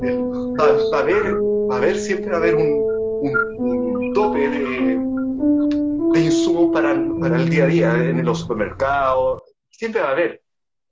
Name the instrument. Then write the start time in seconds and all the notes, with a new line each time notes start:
tuba
0.00 B3
0.58 A3
1.22 G#3
2.38 A3
3.58 B3
4.78 C4
5.39 D4
5.99 E4
7.17 E3